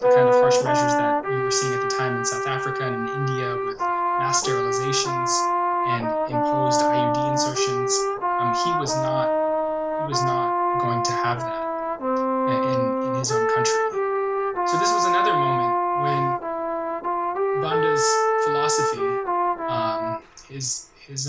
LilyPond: \new Staff \with { instrumentName = "trombone" } { \time 4/4 \tempo 4 = 95 b4 d'4 g'2~ | g'2 f'4 g'4 | f'4. dis'8 d'2 | g'4 f'4 dis'2 |
f'2 e'4 c'4~ | c'4 a'4 g'4 f'4~ | f'2 e'4 f'8 g'8 | a'2 g'8 f'8 e'4 | }